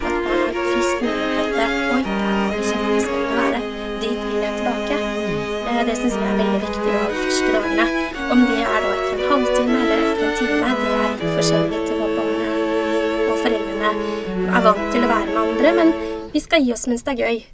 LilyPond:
<<
  \new Staff \with { instrumentName = "violin" } { \time 4/4 \tempo 4 = 118 ais'8 c''8 cis''4 dis''4 f''4 | dis''2 cis''4 dis''4~ | dis''1~ | dis''4. e''8 fis''4 gis''4 |
fis''4 e''4 d''4 e''4 | fis''4 e''4 d''4 cis''4~ | cis''1~ | cis''8 d''8 e''4 cis''2 | }
  \new Staff \with { instrumentName = "violin" } { \time 4/4 f'4 ais'4 gis'2 | ais'4 gis'4. g'8 gis'4~ | gis'1 | ais'4 b'2. |
cis''2 b'4 a'4~ | a'4 b'4 gis'4 a'4~ | a'1~ | a'4 b'4 a'2 | }
  \new Staff \with { instrumentName = "viola" } { \time 4/4 d'8 dis'8 f'4 dis'4 cis'4~ | cis'4 c'4 cis'4 c'4~ | c'2. b4 | ais4 gis'4 fis'4 e'4 |
cis'4 fis'2 e'4 | d'4 b4 e'2~ | e'1 | fis'4 e'2. | }
  \new Staff \with { instrumentName = "cello" } { \time 4/4 ais2 c'4 cis'4 | g4 gis4 ais4 gis4~ | gis1 | g4 gis4 dis'4 e'4 |
ais2 b4 cis'4 | d'4 gis4 e4 a4~ | a2. gis4 | fis4 gis4 a2 | }
>>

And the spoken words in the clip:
At barn har et friskt minne på at Oi, der var det kjempespennende å være. Dit vil jeg tilbake. Mm. Eh, det syns vi er veldig viktig da de første dagene. Om det er da etter en halvtime eller etter en time, det er litt forskjellig til hva barnet og foreldrene er vant til å være med andre. Men vi skal gi oss mens det er gøy.